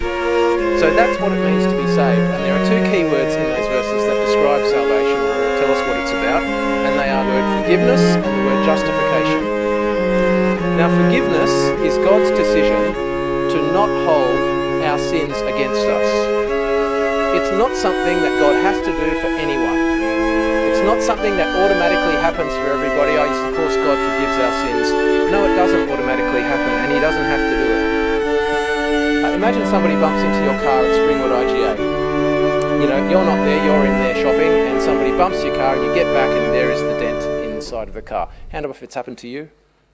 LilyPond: <<
  \new Staff \with { instrumentName = "violin" } { \time 4/4 \tempo 4 = 51 cis''2 dis''2 | f''2 dis''4 cis''4 | c''4 cis''4 c''4 cis''4~ | cis''4 dis''4 e''4 fis''4 |
gis''2 g''4 e''4 | a''2 g''2 | fis''4 e''2 d''4 | e''2 d''2 | }
  \new Staff \with { instrumentName = "violin" } { \time 4/4 ais'8 c''8 cis''2 c''4 | cis''4. c''8 ais'8 gis'8 ais'4 | gis'1~ | gis'4 c''4 cis''4 b'4~ |
b'4 c''4 d''4 c''4 | e''4 a'4 b'4 a'4~ | a'4 b'4 a'8 g'8 fis'4 | b'4 a'8 g'8 fis'2 | }
  \new Staff \with { instrumentName = "viola" } { \time 4/4 f'4 gis'4 ais'4 gis'4~ | gis'4 cis'4 dis'2~ | dis'4 f'4 fis'8 dis'8 f'4~ | f'4 gis'2 fis'4 |
e'2 d'4 g'4~ | g'4 fis'8 e'8 d'4 e'4 | d'2 cis'4 d'4~ | d'4 cis'4 a2 | }
  \new Staff \with { instrumentName = "cello" } { \time 4/4 ais8 gis8 fis8 f8 fis8 dis8 gis4 | cis'8 c'8 ais8 gis8 g8 f8 g8 dis8 | gis8 fis8 f8 cis8 gis4 cis4~ | cis4 gis4 cis'4 dis'4 |
e'4 a4 b4 c'4 | cis'4 d'8 cis'8 b4 cis'4 | d'4 g4 a4 d4 | g4 a4 d2 | }
>>